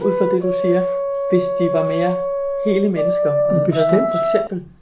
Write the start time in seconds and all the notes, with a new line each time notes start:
0.00 B4
0.40 C#5
2.95 D5
3.71 E5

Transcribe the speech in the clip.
ud fra det du siger, hvis de var mere hele mennesker. Og Bestemt. for eksempel